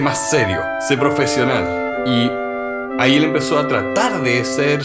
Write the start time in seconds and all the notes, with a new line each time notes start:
0.00 C#4 E4 E5 A5
0.50 G5
0.96 D4 A4 D5 F5
1.45 C4
1.93 B3 G4
2.88 C4 C5 E5